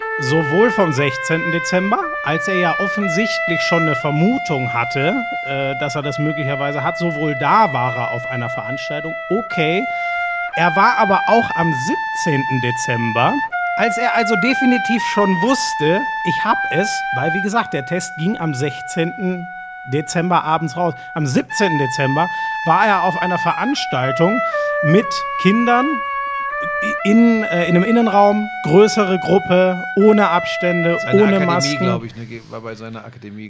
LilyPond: \new Staff \with { instrumentName = "trumpet" } { \time 4/4 \tempo 4 = 60 a'4 c''4 d''4 e''4 | f''2 e''2~ | e''4. f''4 g''4 a''8~ | a''4. f''4 g''8 ais''8 a''8~ |
a''8 g''4 fis''2~ fis''8~ | fis''4. a''2 gis''16 fis''16 | e''8 d''8 cis''4. d''8 e''4 | fis''2 e''2 | }